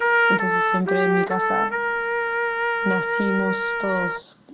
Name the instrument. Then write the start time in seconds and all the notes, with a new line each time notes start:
trumpet
0.00 A#4
0.38 A4
0.86 G4
1.29 A4
1.70 A#4